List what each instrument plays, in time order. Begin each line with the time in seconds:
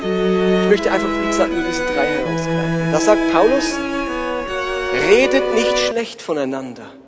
0.00 cello F#3, viola F#4, violin A4 D#5
0.74 cello G#3, viola E4, violin B4 E5
1.48 cello B3, violin F#5
1.88 viola D#4
2.24 cello E3, viola E4, violin G#5
2.98 cello E4
3.36 cello D#4
3.70 cello C#4, violin C#5
4.06 cello B3
4.46 cello A#3, viola F#4, violin F#5
5.20 cello B3, violin B4 D5